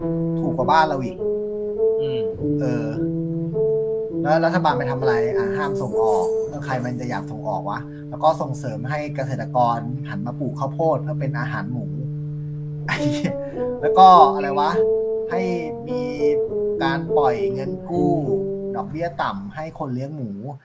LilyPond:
\new Staff \with { instrumentName = "tuba" } { \time 4/4 \tempo 4 = 102 e4 fis4 gis4 a4 | d4 e4 a4 e4 | b8 a8 g4 a4 d4~ | d1~ |
d1~ | d2 d'8 cis'8 b8 a8 | g4 a4 ais4 b8 a8 | gis8 e8 a8 g8 fis8 d8 g4 | }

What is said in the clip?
ถูกกว่าบ้านเราอีกอืมเออแล้วรัฐบาลไปทำอะไร อ่าห้ามส่งออกเออใครมันจะอยากส่งออกวะแล้วก็ส่งเสริมให้เกษตรกรหันมาปลูกข้าวโพดเพื่อเป็นอาหารหมูแล้วก็อะไรวะให้มีการปล่อยเงินกู้ดอกเบี้ยต่ำให้คนเลี้ยงหมู